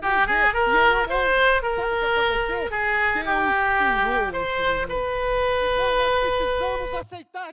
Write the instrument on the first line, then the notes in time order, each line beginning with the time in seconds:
oboe
0.02 G4
0.26 G#4
0.53 A#4
1.09 C5
1.62 A#4
2.71 G#4
3.25 G4
4.32 C5
4.88 B4